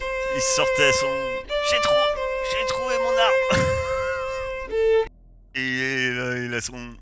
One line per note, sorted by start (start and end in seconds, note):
0.00 1.44 C5
1.49 2.15 D5
2.15 4.68 C5
4.70 5.06 A4